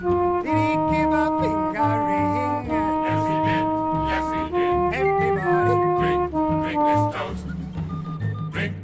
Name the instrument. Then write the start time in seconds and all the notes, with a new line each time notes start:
saxophone
0.00 F4
0.43 D#4
1.74 D4
2.65 D#4
4.48 F4
4.94 G4
5.40 F4
6.29 D#4
6.71 D4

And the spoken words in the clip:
Did he give a finger ring? Yes, he did. Yes, he did. Everybody drink, drink this toast. Drink